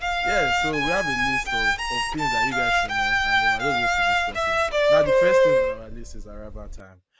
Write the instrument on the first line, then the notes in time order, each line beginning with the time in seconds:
violin
0.00 F5
0.72 G#5
1.45 G5
1.78 A#5
2.18 A5
2.51 F5
2.88 G5
3.59 F5
4.34 E5
4.71 D5
5.05 C5